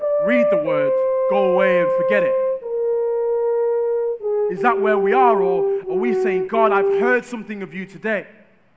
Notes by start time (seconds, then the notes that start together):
0.00 D5
0.65 C5
2.62 A#4
4.20 G#4
4.55 G4
5.83 F#4
6.52 G4